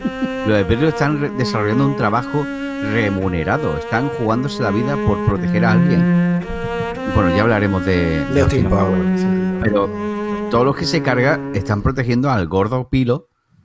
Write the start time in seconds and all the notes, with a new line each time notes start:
0.00 C4
0.56 A#3
1.08 G#3
2.14 C#4
3.22 A#3
4.31 G#3
5.35 F3
6.43 A#3
6.95 C4
7.51 C#4
8.58 F#3
9.65 G#3
10.72 C#3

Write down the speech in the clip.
los esbirros están desarrollando un trabajo remunerado. Están jugándose la vida por proteger a alguien. Bueno, ya hablaremos de, De Austin Power. Sí, sí, ya Pero- hablamos de Austin Power. Todos los que se carga están protegiendo al gordo Pilo,